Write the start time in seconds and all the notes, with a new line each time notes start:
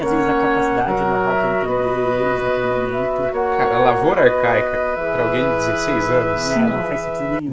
0.00 A#3 C#4 C#5 F#5
0.86 F#3 F#4 A#4
1.27 E5
1.63 B3 B4 D#5
2.92 E5
3.32 A#3 C#5 F#5
4.14 B3 B4 D#5
4.95 E3 G#4 E5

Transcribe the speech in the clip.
às vezes, a capacidade, o know-how para entender eles naquele momento. Cara, a lavoura arcaica, pra alguém de 16 anos, Né? Não. Não. faz sentido nenhum.